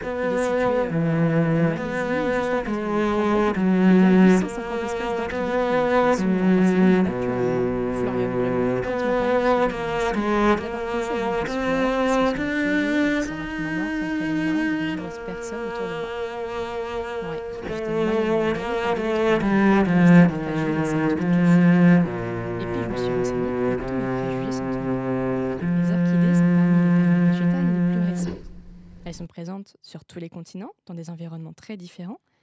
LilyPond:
\new Staff \with { instrumentName = "cello" } { \time 4/4 \tempo 4 = 68 b4 e4 b4 gis4 | fis4 ais4 b4 fis4 | b,2 b4 ais8 gis8 | ais4 c'4 d'4 dis'4~ |
dis'4 ais2. | a4 ais8 a8 g8 f8 dis4 | f4 ais,4 b,4 c4~ | c4 f2. | }